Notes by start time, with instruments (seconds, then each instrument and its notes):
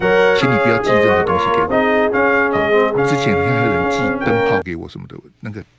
0.00 tuba F#3, trombone A#4, horn C#5, trumpet F#5
0.40 tuba C#4, trombone G#4, trumpet F5
0.85 tuba G#3, horn C5, trumpet D#5
1.07 trombone F#4
1.23 tuba A#3, trombone F4, horn A#4, trumpet C#5
1.68 tuba C4, trombone D#4, horn G#4, trumpet D#5
2.11 trombone C#4, tuba C#4, trumpet F5
2.52 tuba G#3, trumpet D#5
2.71 trombone C4
2.94 tuba C#3, trombone C#4, trumpet F5
3.81 tuba C#4
4.00 tuba C4
4.20 tuba A#3, horn A#4, trumpet G5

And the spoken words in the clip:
请你不要寄任何东西给我，好。之前好像还有人寄灯泡给我什么的，那个